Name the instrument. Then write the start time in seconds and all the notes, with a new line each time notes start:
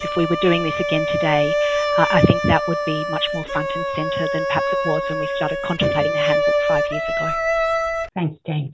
violin
0.00 D5
3.47 C#5
5.78 D5
6.91 E5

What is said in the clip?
If we were doing this again today, uh, I think that would be much more front and centre than perhaps it was when we started contemplating the handbook five years ago. Thanks, Jane.